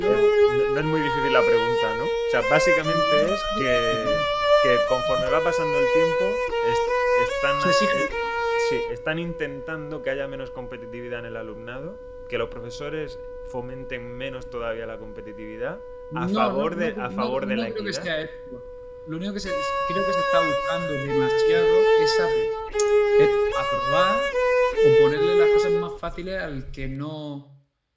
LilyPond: \new Staff \with { instrumentName = "violin" } { \time 4/4 \tempo 4 = 74 gis'4 ais'2 c''8 d''8 | dis''4 d''4 dis''8 b'4. | ais'8 b'8 cis''4 ais'4 b'4~ | b'1~ |
b'1~ | b'1 | cis''2 a'2 | gis'4 cis''4 b'8 a'8 gis'4 | }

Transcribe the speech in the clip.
no, es muy difícil la pregunta, ¿no? O sea, básicamente es que, que, conforme va pasando el tiempo, están, eh, están intentando que haya menos competitividad en el alumnado, que los profesores fomenten menos todavía la competitividad a favor de, a favor de la equidad. Lo único que creo que se está buscando demasiado es, es aprobar o ponerle las cosas más fáciles al que no